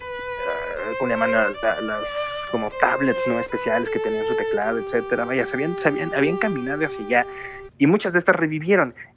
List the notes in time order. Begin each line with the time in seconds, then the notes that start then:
0.00 B4
0.77 C5
1.54 D5
2.71 C5
3.48 B4
3.85 A4
4.62 G4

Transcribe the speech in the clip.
uh, ¿cómo le llaman? las como tablets no especiales que tenían su teclado, etcétera. Vaya, se habían, se habían, habían caminado hacia allá y muchas de estas revivieron.